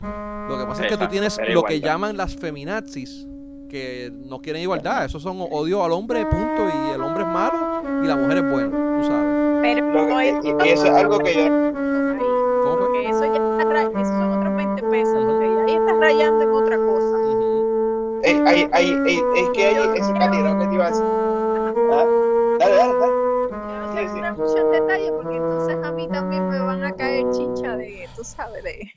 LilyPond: \new Staff \with { instrumentName = "bassoon" } { \time 4/4 \tempo 4 = 69 gis2 cis'2~ | cis'2. dis'4 | e'4 cis'4 d'2 | d4 d'8 cis'8 b4 a4 |
g4 a2.~ | a4 d'8 cis'8 b8 a8 g4 | a4 ais4 b4 gis4 | dis4 e4 fis4 b,4 | }